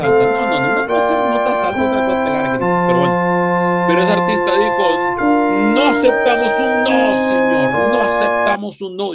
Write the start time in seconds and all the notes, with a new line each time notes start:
0.00 A3 C4 A4 F5
0.86 A#3 F4 D5 G5
1.75 C4 E4 C5
2.59 F3 F4 A5
4.30 F4
5.17 D4 A#4 F5
6.03 C#4 D#4 G5
6.86 C4 C5 G#5
7.72 A#3 F4 D5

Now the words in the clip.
altas. No, no, no, una cosa es hacer notas altas, otra cosa es pegar gritos, pero bueno. Pero ese artista dijo, no aceptamos un no, señor, no aceptamos un no.